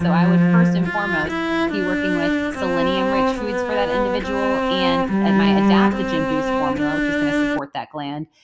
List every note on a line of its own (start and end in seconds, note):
0.00 0.85 F3
0.85 1.28 F4
1.28 1.69 E4
1.69 2.54 D4
2.54 3.35 C4
3.35 4.19 B3
4.23 5.07 C4
5.08 5.92 G3
5.92 6.76 C4
6.77 7.59 D4